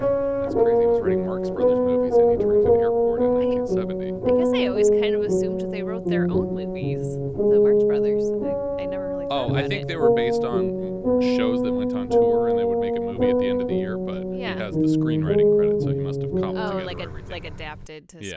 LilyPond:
\new Staff \with { instrumentName = "tuba" } { \time 4/4 \tempo 4 = 114 cis'4 ais4 fis4 b4 | ais8 gis8 ais4 b4 fis4 | b4 gis4 fis4. f8 | fis4 cis4 gis2 |
cis'2 cis4 ais4 | fis4 b2 ais4~ | ais4 b4 fis2 | dis4 gis4 cis4 fis4 | }